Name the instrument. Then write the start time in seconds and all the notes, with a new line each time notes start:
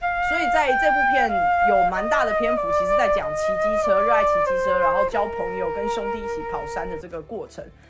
flute
0.01 F5
0.65 G5
1.28 F5
1.93 D#5
2.55 D5
3.21 D#5
3.82 D5
4.46 C5
5.12 A#4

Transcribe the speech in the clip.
所以在这部片有蛮大的篇幅，其实在讲骑机车、热爱骑机车，然后交朋友、跟兄弟一起跑山的这个过程。